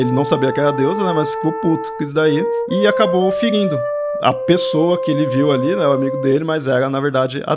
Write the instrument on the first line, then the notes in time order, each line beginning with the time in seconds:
horn
0.00 A4
2.15 A#4
2.68 C5
3.19 D5
4.29 C5